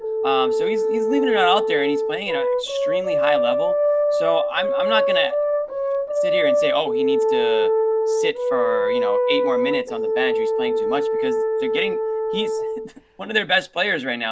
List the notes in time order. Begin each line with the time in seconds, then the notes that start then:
0.00 A4
2.26 B4
2.66 C#5
3.03 D5
4.54 C#5
5.30 D5
5.68 C#5
6.07 D5
6.83 A4
8.34 B4
9.87 A4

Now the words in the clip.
Um, so he's he's leaving it out there and he's playing at an extremely high level. So I'm I'm not gonna sit here and say, oh, he needs to sit for you know eight more minutes on the bench he's playing too much because they're getting he's one of their best players right now.